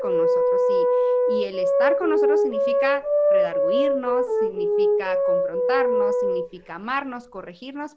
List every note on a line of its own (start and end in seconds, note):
0.00 1.50 B4
1.50 2.00 C#5
2.00 2.50 G#4
2.50 3.00 C#5
3.02 3.50 D5
3.50 4.00 C#5
4.03 4.27 B4
4.27 4.52 A4
4.53 5.03 G#4
5.03 5.50 C#5
5.50 6.50 B4